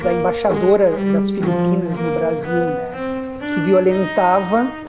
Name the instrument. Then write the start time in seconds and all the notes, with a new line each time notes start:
double bass
0.00 A#3
0.52 G#3
0.96 G3
1.46 F3
1.95 A#3
2.44 B3
2.93 C4
3.41 D4
3.89 D#4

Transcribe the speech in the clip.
da embaixadora das Filipinas no Brasil, né, que violentava